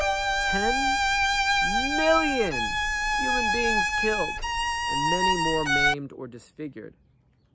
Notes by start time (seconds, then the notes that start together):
0.00 G5
2.51 G#5
4.42 A#5
5.65 F#5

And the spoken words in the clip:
10 million human beings killed and many more maimed or disfigured.